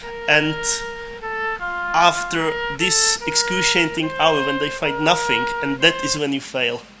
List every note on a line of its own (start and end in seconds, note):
0.02 1.21 A#4
1.21 1.59 A4
1.59 2.37 F4
2.37 2.77 A#4
2.79 3.19 A4
3.20 4.00 A#4
4.01 4.81 C5
4.81 5.79 A#4
5.79 6.19 C5